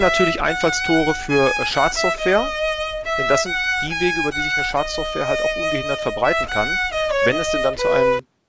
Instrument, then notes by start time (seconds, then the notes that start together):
violin
0.00 E5
0.44 F#5
1.29 G#5
1.72 F#5
1.95 E5
2.17 D#5
3.05 E5
3.45 F#5
3.89 G#5
4.31 F#5
4.76 D#5
6.24 E5
6.48 F#5
6.91 D#5
7.10 C#5
7.31 D#5
7.78 B4